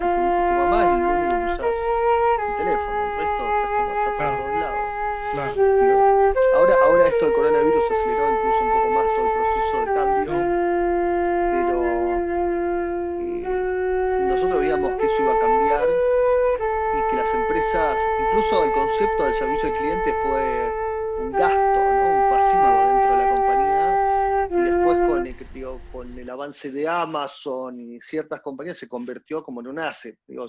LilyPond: \new Staff \with { instrumentName = "flute" } { \time 4/4 \tempo 4 = 76 f'2 ais'4 gis'4~ | gis'2. g'4 | c''4 ais'4 a'2~ | a'8 g'8 f'2.~ |
f'4 fis'2 a'4 | b'4 a'2.~ | a'2. g'4~ | g'2. f'4 | }